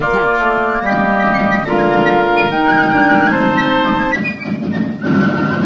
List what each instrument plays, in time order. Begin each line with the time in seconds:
0.00 clarinet A#3, bassoon A#3, oboe F4, flute D5
0.39 bassoon A3
0.81 bassoon G3, oboe G4, flute D#5
1.63 bassoon D3, clarinet F4, oboe A#4
1.70 flute F5
2.50 bassoon D#4, clarinet D#4, flute G5
2.92 bassoon D4
3.30 bassoon C4, oboe C5, flute A5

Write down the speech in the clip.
Yeah, thanks.